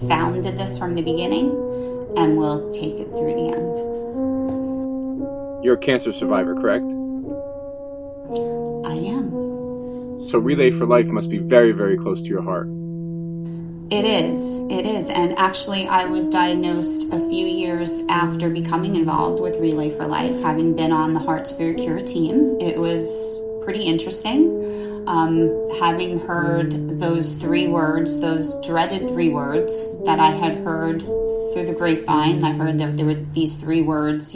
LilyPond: \new Staff \with { instrumentName = "tuba" } { \time 4/4 \tempo 4 = 58 b,4 b4 gis4 ais4 | c'4 cis'4 c'4 cis'4 | ais4 b4 e2~ | e4. b4 cis'4 dis'8~ |
dis'8 e'4 e4 a4 b8~ | b8 cis'8 b8 a2 gis8~ | gis8 a4 d4 d'4 cis'8 | b8 a8 g4 a4 d4 | }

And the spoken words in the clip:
founded this from the beginning and will take it through the end. You're a cancer survivor, correct? I am. So Relay for Life must be very, very close to your heart. It is. It is. And actually, I was diagnosed a few years after becoming involved with Relay for Life, having been on the Hearts for a Cure team. It was pretty interesting. Um, having heard those three words, those dreaded three words that I had heard through the grapevine, I heard that there were these three words,